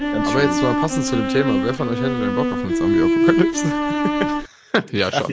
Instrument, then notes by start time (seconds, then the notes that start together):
viola
0.00 D4
0.88 C4
1.78 B3
2.68 E4
3.53 D4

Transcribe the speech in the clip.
Ganz Aber schwierig. jetzt mal passend zu dem Thema. Wer von euch hätte denn Bock auf eine Zombie-Apokalypse? Ja, schon.